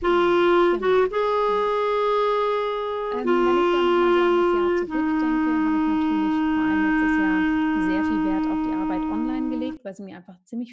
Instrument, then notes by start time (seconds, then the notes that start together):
clarinet
0.01 F4
0.79 F#4
1.10 G#4
3.24 F4
4.86 D#4